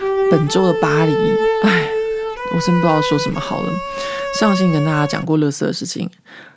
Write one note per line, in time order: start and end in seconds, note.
0.00 0.46 G4
0.46 2.36 A4
2.36 3.31 B4
3.34 5.24 C#5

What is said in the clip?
本周的巴黎，哎，我真不知道说什么好了。上星跟大家讲过乐色的事情，